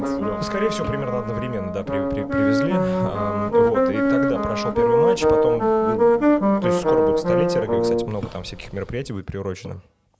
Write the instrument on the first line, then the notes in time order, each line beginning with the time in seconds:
bassoon
0.00 C#3
0.20 G#3
1.85 C#3
2.28 C#4
2.69 F#3
3.13 G#3
3.51 A#3
3.73 C4
3.92 C#4
4.32 G#3
4.74 A#3
5.19 D#3
5.58 A3
5.97 A#3
6.20 D4
6.40 G3
6.61 F3
6.82 D#3
7.23 F3
7.66 A#2